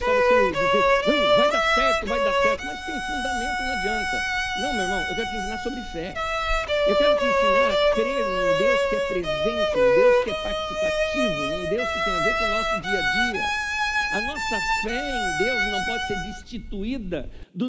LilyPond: \new Staff \with { instrumentName = "violin" } { \time 4/4 \tempo 4 = 117 b'4 cis''4 d''4 e''4 | cis''4 fis''2.~ | fis''1 | e''4 d''4 cis''4 d''8 cis''8~ |
cis''2 dis''4 b'4 | dis''2. e''4~ | e''4 fis''4 gis''2 | a''4 fis''2. | }